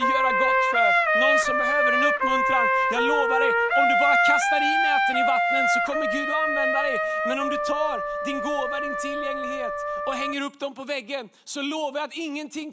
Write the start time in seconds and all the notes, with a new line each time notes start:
0.00 C5
0.73 F5
1.06 D#5
1.44 D5
2.20 C5
2.96 A#4
3.69 F5
4.41 G5
5.13 F5
5.92 D#5
7.38 D5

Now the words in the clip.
göra gott för. Någon som behöver en uppmuntran. Jag lovar dig, om du bara kastar i näten i vattnet så kommer Gud att använda dig. Men om du tar din gåva, din tillgänglighet och hänger upp dem på väggen så lovar jag att ingenting